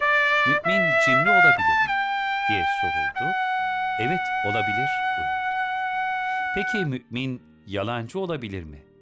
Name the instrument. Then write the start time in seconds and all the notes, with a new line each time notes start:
trumpet
0.00 D5
0.64 E5
1.25 F5
1.57 A5
1.87 G5
3.14 F#5